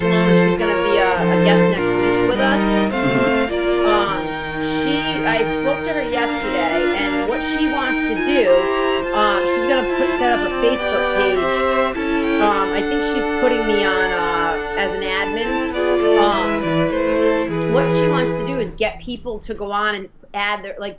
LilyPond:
<<
  \new Staff \with { instrumentName = "violin" } { \time 4/4 \tempo 4 = 103 c''4 cis''4 c''4 ais'4 | dis''4 f''4 d''4 g''4~ | g''2~ g''8 f''4.~ | f''8 g''4. gis''8 ais''4 a''8~ |
a''2~ a''8 g''4 e''8~ | e''8 a''8 g''8 fis''2~ fis''8~ | fis''2 a''4 d''4 | e''8 d''8 c''4 b'2 | }
  \new Staff \with { instrumentName = "violin" } { \time 4/4 a'4 ais'4 a'4 f'4 | ais'4 c''4 ais'2~ | ais'1~ | ais'2~ ais'8 c''4.~ |
c''4. d''2 c''8~ | c''8 a'2.~ a'8~ | a'2. gis'8 a'8 | b'4. a'8 gis'2 | }
  \new Staff \with { instrumentName = "viola" } { \time 4/4 f'2 dis'4 d'4 | dis'4 c'4 f'4 dis'4~ | dis'2~ dis'8 d'8 dis'8 f'8 | d'8 dis'4. f'8 g'4 f'8~ |
f'2~ f'8 g'4.~ | g'8 e'4 d'2~ d'8~ | d'2~ d'8 e'8 f'4 | e'1 | }
  \new Staff \with { instrumentName = "cello" } { \time 4/4 f4 ais4 f4 ais,4 | g4 a4 ais4 dis4~ | dis2~ dis8 ais8 c'8 d'8 | ais8 dis'2 e'4 f'8~ |
f'4 e'8 d'8 c'8 b4 c'8~ | c'8 cis'4 d'2~ d'8~ | d'2~ d'8 c'8 b8 a8 | gis8 e8 a4 e2 | }
>>